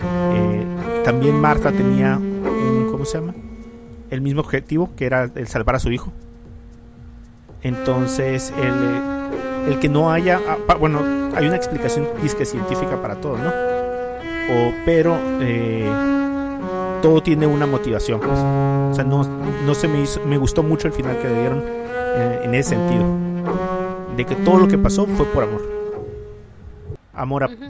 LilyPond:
\new Staff \with { instrumentName = "double bass" } { \time 4/4 \tempo 4 = 74 f4 ais8 a8 g4 a4 | ais1~ | ais4. c'4 cis'4 c'8~ | c'8 gis4 cis'8 b8 ais8 gis8 fis8~ |
fis8 b4 e'4 c'4 cis'8~ | cis'8 fis4 gis4 cis4. | gis2 ais4 b4 | f4 fis4 g4 gis4 | }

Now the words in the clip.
eh, también Marta tenía un, ¿cómo se llama? El mismo objetivo que era el salvar a su hijo. Entonces, el, eh, el que no haya, ah, bueno, hay una explicación disque científica para todo, ¿no? O, pero todo tiene una motivación, pues. O sea, no, no se me hizo, me gustó mucho el final que le dieron en ese sentido. De que todo lo que pasó fue por amor. Amor a, Ujú.